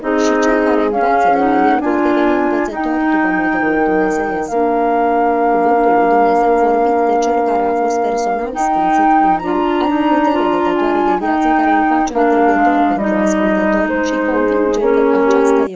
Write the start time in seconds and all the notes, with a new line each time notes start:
0.00 C4 D#4 G#4 D#5
0.91 C#4 F5
1.35 D#4 F#5
1.79 D4 F4 A#4 G#5
2.70 D#4 G5
3.60 D#3
4.47 A#3 D4 F5
8.52 D#4 G5
9.38 D4 F4 A#5
9.87 D#4
10.32 F4
10.75 G#5
11.18 D#4 G5
12.12 A#3 D4 F5
12.54 G#3
12.96 G3 D#4 D#5
13.88 G#3 C5
14.30 G#4
14.79 A#3 C#4 C#5
15.24 G4